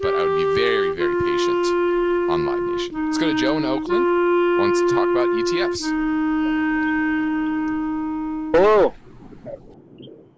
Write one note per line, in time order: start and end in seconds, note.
0.00 0.96 G4
0.96 2.90 F4
2.90 3.86 D#4
3.86 5.78 F4
5.78 8.69 D#4